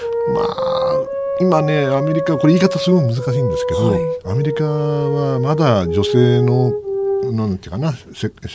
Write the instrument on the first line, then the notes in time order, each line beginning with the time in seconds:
horn
0.00 A#4
0.55 C5
1.04 C#5
3.16 B4
4.24 A#4
5.81 G#4
6.82 G4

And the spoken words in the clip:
まあ、今ね、アメリカ、これ言い方すごい難しいんですけど、はい、アメリカはまだ女性のなんていうかな社